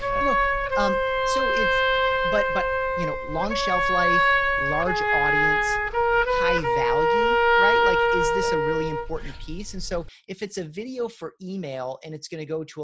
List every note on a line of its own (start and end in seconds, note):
0.00 0.70 C#5
0.70 3.49 C5
3.49 4.86 C#5
4.86 5.90 G#4
5.93 6.25 A#4
6.25 6.60 B4
6.62 9.06 A#4